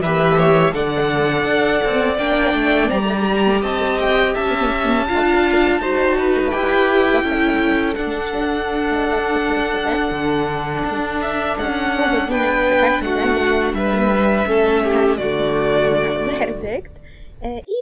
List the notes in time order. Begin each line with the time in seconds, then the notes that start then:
0.00 E3 G4 B4 E5
0.37 C#5
0.71 D3 A4 D5 F#5
1.44 D4
1.84 C4
2.17 A#3 D4 G5
2.54 A3
2.89 G3 G4 A#5
3.61 C4 D#5 A5
4.00 G5
4.34 C#4 E5 A5
5.08 D4 F4 F5
5.79 D#4 F#4 C5
6.18 B4
6.50 E4 G4 G5
7.22 C#4 E4 A4
7.94 D4 F#5
10.11 D3
10.84 D4
11.21 E5
11.58 C#4 F#5
12.28 B3 B4 G5
13.01 A3 F#4 F#5
13.73 G3 B4 E5
14.45 A3 C#4 A4
14.83 G4
15.17 D3 A3 F#4 D5